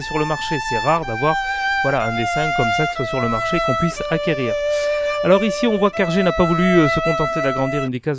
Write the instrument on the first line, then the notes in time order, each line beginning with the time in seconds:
violin
0.00 A5
1.02 G5
1.99 F5
2.95 E5
3.96 D5
5.92 E5